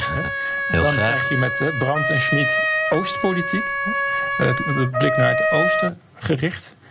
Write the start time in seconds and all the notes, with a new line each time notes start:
0.00 C#5
1.94 D#5
2.93 C#5
4.93 D#5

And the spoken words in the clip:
Hè, Heel dan graag. krijg je met hè, Brandt en Schmid Oostpolitiek. De blik naar het oosten gericht.